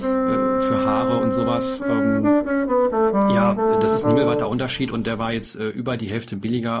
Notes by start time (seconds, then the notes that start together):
0.00 C4
1.78 C#4
2.21 D4
2.44 C#4
2.66 B3
2.90 A3
3.12 G3
3.55 A3
4.00 D3